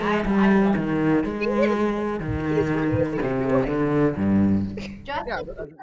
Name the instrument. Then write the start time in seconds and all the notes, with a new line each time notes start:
cello
0.00 G#3
0.25 G3
0.76 D#3
1.24 G#3
2.20 D#3
3.22 C3
3.66 D3
4.16 G2